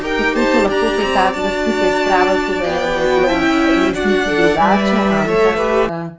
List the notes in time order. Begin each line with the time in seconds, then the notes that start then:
0.00 D#4 G4 A#4 G5
0.34 C5 A5
0.68 D4 D5 A#5
1.01 C4
1.32 D4 F#4 A5
2.63 B3 G5
2.84 G4
2.97 F#4
3.27 C#4 E4 E5
3.93 D4 F#4 D5 F#5
4.26 A4
4.59 G3 B4 E5
5.23 A3 A4 C#5
5.56 G4 B4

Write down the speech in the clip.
kako so lahko kaj tazga skupaj spravili, ko vejo, da je bilo eh, v resnici drugače, ampak. Uh,